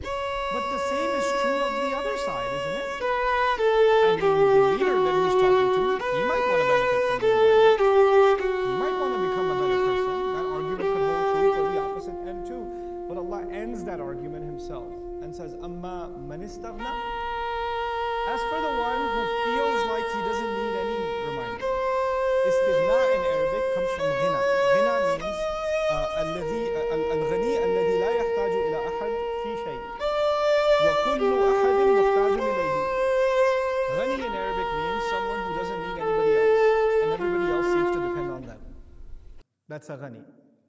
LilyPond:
\new Staff \with { instrumentName = "violin" } { \time 4/4 \tempo 4 = 50 cis''2~ cis''8 b'8 a'8 g'8 | fis'4 b'4 a'8 g'8 fis'4~ | fis'4 g'4 f'2~ | f'2 ais'2~ |
ais'2 c''2 | cis''4 dis''4 ais'2~ | ais'4 d''4 g'4 c''4~ | c''8 ais'4. a'4 f'4 | }